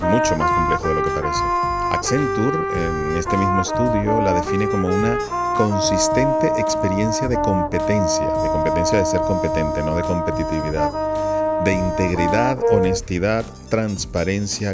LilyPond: \new Staff \with { instrumentName = "trombone" } { \time 4/4 \tempo 4 = 148 dis'4 f'4 g'4 f'4~ | f'4 g'2. | f'4 dis'4 d'4 g'4 | gis'4 f'4 dis'2~ |
dis'2 d'4 dis'4~ | dis'1~ | dis'2~ dis'8 d'8 dis'4~ | dis'2 d'4 ais4 | }